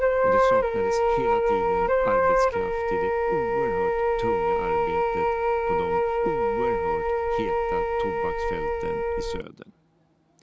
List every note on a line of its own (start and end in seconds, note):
0.00 0.62 C5
0.62 1.87 A#4
1.87 2.51 C5
2.51 9.42 A#4